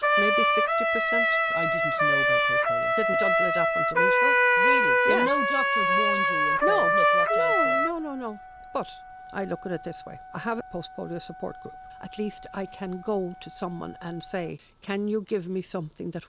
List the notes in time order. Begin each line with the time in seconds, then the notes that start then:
0.01 D5
0.67 E5
1.98 D5
2.65 E5
3.95 B4
5.26 C#5
6.60 D5
7.26 E5
7.92 F#5